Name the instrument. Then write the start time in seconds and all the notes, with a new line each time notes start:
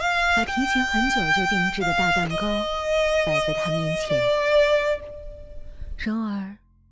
violin
0.00 F5
0.46 G5
1.80 F5
2.30 D#5
4.09 D5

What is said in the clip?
把提前很久就定制的大蛋糕摆在他面前。然而，